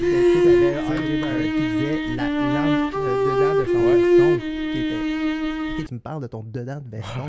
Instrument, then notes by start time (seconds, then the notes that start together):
viola
0.00 F4
0.72 D#4
2.18 D4
2.92 G4
3.65 F4
4.38 D#4